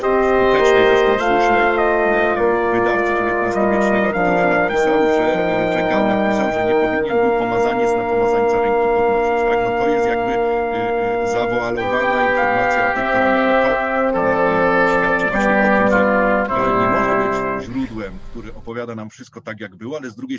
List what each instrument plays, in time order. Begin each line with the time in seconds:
0.00 bassoon C4, horn G4, oboe C5, trumpet D#5
0.59 bassoon A#3
1.18 bassoon A3, horn F4, trumpet F5
1.77 trumpet D#5
2.35 bassoon A#3, oboe A#4, trumpet D5
2.93 bassoon G#3
3.53 bassoon G3, trumpet D#5
4.13 bassoon F3, horn D4, trumpet F5
4.69 bassoon D#3, horn D#4, trumpet G5
5.32 bassoon F3
5.91 bassoon G3
6.49 bassoon D#3
7.06 bassoon A#3, horn D4, trumpet F5
11.76 bassoon B3, oboe G4, trumpet G5
12.36 trumpet F5
12.93 bassoon C4, horn C4, trumpet E5
14.13 bassoon F3, oboe A4, trumpet D5
15.31 bassoon G3, horn B3, oboe G4
15.90 oboe F4
16.47 bassoon C3, horn G3, oboe E4, trumpet C5